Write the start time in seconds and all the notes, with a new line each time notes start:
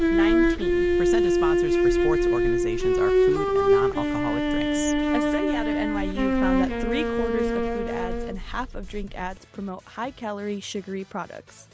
0.00 E4
0.60 F4
2.80 F#4
3.35 G4
3.94 D4
6.15 C4
6.69 A#3